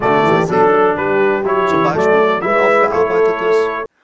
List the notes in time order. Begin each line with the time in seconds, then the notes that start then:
0.00 D3 A3 F#4 D5
0.23 E3 G4
0.47 F#3 D4 A4
0.95 G3 G4 B4
1.44 F#3 E4 C#5
1.70 E3
1.92 F#3 A3 A4 D5
2.41 G#3 E4 B4 E5
2.88 A3 A4 C#5